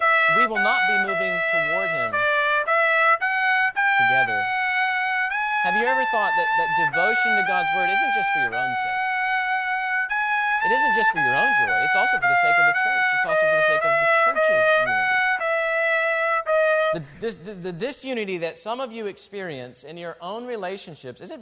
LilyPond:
\new Staff \with { instrumentName = "trumpet" } { \time 4/4 \tempo 4 = 113 e''4 fis''4 e''2 | d''4 e''4 fis''4 g''4 | fis''2 gis''4 a''4~ | a''4 fis''4 g''2 |
fis''2. gis''4 | a''4 gis''4 fis''4 f''4 | fis''4 dis''4 e''4 dis''4 | fis''4 e''2 dis''4 | }